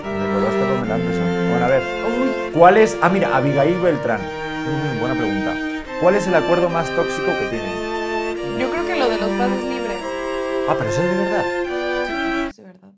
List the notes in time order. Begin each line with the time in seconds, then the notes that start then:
0.00 G3 G4 A#4 E5
0.83 F3 C4 A4 F5
1.67 A3 F4 C5
2.51 A#3 A#4 D5
3.35 A#2
4.16 D#3 D#4 G5
5.02 D#4
5.85 C4 C5 A5
6.26 F4 D5
6.69 G4 D#5 G5
7.51 A3 F4 A5
8.35 A#3 D5 A#5
8.77 A3
9.18 G3
9.59 A#3
9.99 E4 G4 C5
10.84 F4 A5
11.64 B3 D5 G5
12.07 C#4 E4 E5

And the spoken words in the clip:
Me recordaste a Pamela Anderson. Bueno, a ver. Uy. ¿Cuál es? Ah, mira, Abigail Beltrán. Ujú, buena pregunta. ¿Cuál es el acuerdo más tóxico que tienen? Uf. Yo creo que lo de los pases libres. Ah, pero eso es de verdad. Sí, claro que es de verdad.